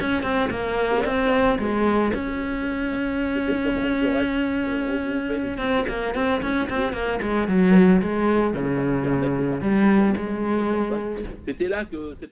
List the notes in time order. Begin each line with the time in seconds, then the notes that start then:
0.00 C#4
0.22 C4
0.50 A#3
1.04 C4
1.58 G#3
2.13 C#4
5.58 C4
5.88 A#3
6.14 C4
6.41 C#4
6.69 C4
6.92 A#3
7.22 G#3
7.48 F#3
8.01 G#3
8.53 C#3
9.61 G3
10.16 G#3